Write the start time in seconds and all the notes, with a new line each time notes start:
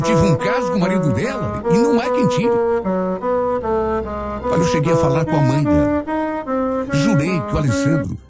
0.00 E3
0.37 B3
0.79 F#3
1.22 G#3
1.62 A#3
2.02 B3
2.41 A#3
2.83 F#3
3.20 B3
3.62 A3
4.04 G#3
4.41 B3
4.83 E3
5.26 D#4
5.63 D4
6.06 D#4
6.45 C4
6.87 C#4
7.24 G#3
7.66 C#4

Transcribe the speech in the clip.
tive um caso com o marido dela e não há quem tire. Olha, eu cheguei a falar com a mãe dela. Jurei que o Alessandro